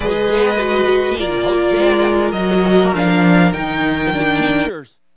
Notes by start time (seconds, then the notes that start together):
0.00 G#3 G#4 B4 D#5
0.57 F#4
1.16 A#3 F4 A#4 D5
1.75 G#3
2.31 F#3 F#4 D#5
2.94 F3 D4 F5
3.52 D#3 D#4 G5
4.12 D4